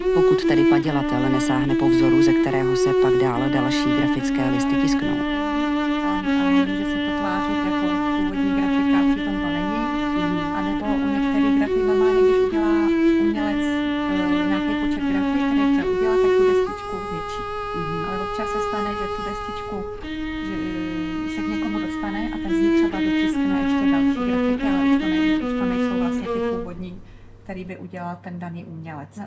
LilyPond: \new Staff \with { instrumentName = "viola" } { \time 4/4 \tempo 4 = 72 fis'8 e'8 d'4 e'4 fis'4 | d'4 cis'4 d'4. cis'8 | d'2 cis'4 d'4~ | d'4 cis'4 fis'4 e'4 |
d'2 cis'4 fis'4 | gis'1 | dis'2. e'8 dis'8 | cis'4 b8 cis'8 dis'8 b4 ais8 | }